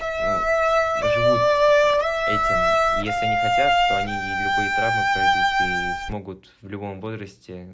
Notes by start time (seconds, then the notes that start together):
0.00 E5
1.02 D5
2.01 E5
3.06 F5
4.06 G5